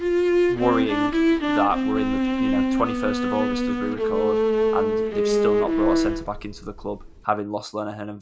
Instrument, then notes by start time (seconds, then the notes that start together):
viola
0.00 F4
0.58 C4
0.88 D4
1.12 E4
1.40 D4
1.72 C4
2.84 B3
3.97 A3
5.11 G#3
5.66 E3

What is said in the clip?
worrying that we're in the you know 21st of August as we record, and they've still not brought a centre back into the club, having lost Lenihan and